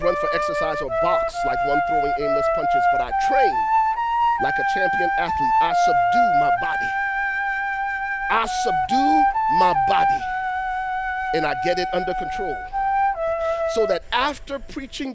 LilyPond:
\new Staff \with { instrumentName = "flute" } { \time 4/4 \tempo 4 = 137 d''2 e''4 f''4~ | f''4 e''4 f''4 g''4 | a''4 ais''4 g''2 | a''4 f''2 g''4~ |
g''2.~ g''16 fis''8.~ | fis''16 g''4 a''4 g''4 fis''8.~ | fis''1~ | fis''4 g''4 e''2 | }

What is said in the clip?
run for exercise or box like one throwing aimless punches, but I train like a champion athlete. I subdue my body. I subdue my body and I get it under control. So that after preaching